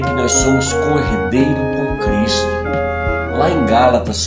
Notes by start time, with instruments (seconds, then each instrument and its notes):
0.00 tuba C#4, trombone F4, horn G#4, trumpet F5
0.32 tuba C4, trombone D#4
0.66 tuba A#3, trombone C#4, horn A#4, trumpet F#5
1.32 tuba C4, trombone D#4, horn G#4, trumpet G#5
1.96 tuba G#3, trombone G#4, horn C5
2.64 tuba C#4, horn C#5, trumpet F5
3.27 tuba A#3, trombone C#4, trumpet F#5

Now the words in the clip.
que nós somos cordeiro com Cristo. Lá em Gálatas